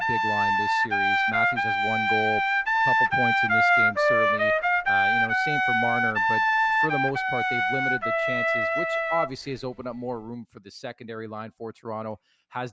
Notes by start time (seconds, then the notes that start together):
0.00 A5
0.90 G5
1.32 F5
1.55 G5
2.65 A5
3.11 G5
3.49 F5
3.95 D5
4.38 D#5
4.62 F5
4.85 G5
5.28 F#5
6.15 A5
6.89 G5
7.14 F#5
8.01 E5